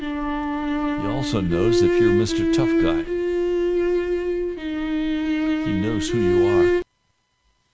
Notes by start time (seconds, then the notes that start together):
0.00 D4
1.50 F4
2.28 E4
3.06 F4
4.56 D#4
6.08 F4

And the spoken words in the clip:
He also knows if you're Mr. Tough Guy. He knows who you are.